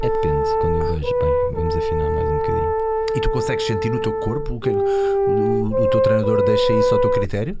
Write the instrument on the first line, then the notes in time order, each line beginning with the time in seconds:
horn
0.00 A4
1.02 B4
1.54 A4
4.62 G4
5.70 C5
6.22 B4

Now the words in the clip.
É depende. Quando eu vejo, bem, vamos afinar mais um bocadinho. E tu consegues sentir no teu corpo o que é- o, o teu treinador deixa isso ao teu critério?